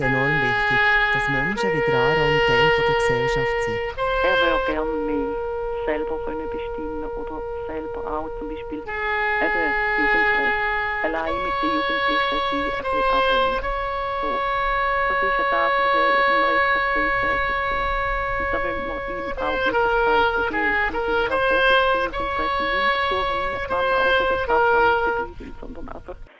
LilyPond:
\new Staff \with { instrumentName = "oboe" } { \time 4/4 \tempo 4 = 76 gis'2 ais'2~ | ais'4 c''4 ais'2~ | ais'2.~ ais'16 gis'8.~ | gis'2~ gis'16 cis''4.~ cis''16~ |
cis''16 c''4 cis''2~ cis''8.~ | cis''1~ | cis''8 c''8 ais'4 gis'8 ais'8 c''4 | cis''2 c''4 ais'4 | }